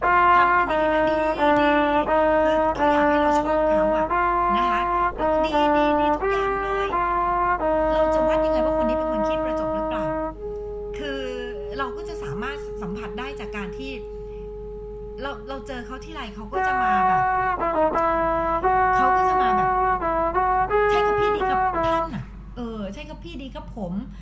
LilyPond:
\new Staff \with { instrumentName = "trombone" } { \time 4/4 \tempo 4 = 87 f'4 dis'4 d'4 dis'4 | d'4 dis'4 f'4. dis'8 | d'4 g'4 f'4 dis'4~ | dis'2. gis'4~ |
gis'1~ | gis'1 | fis'4. e'16 dis'16 e'4 fis'4~ | fis'4 e'8 fis'8 gis'4 fis'8 e'8 | }